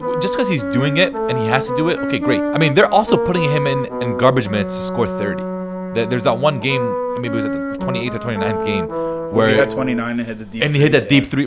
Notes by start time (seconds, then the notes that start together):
0.00 B3
0.55 C#4
1.12 A3
1.65 B3
1.93 C#4
2.20 D4
2.77 G#3
3.06 A#3
3.32 B3
3.88 B2
4.44 F#3
6.67 B3
7.22 C#4
7.79 F#3
8.04 G#3
8.34 A3
8.87 E3
9.47 A2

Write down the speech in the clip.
just because he's doing it and he has to do it. Okay, great. I mean, they're also putting him in in garbage minutes to score 30. There- There's that one game, maybe it was at the 28th or 29th game, where he had 29 and hit the deep. and he hit that three, deep three.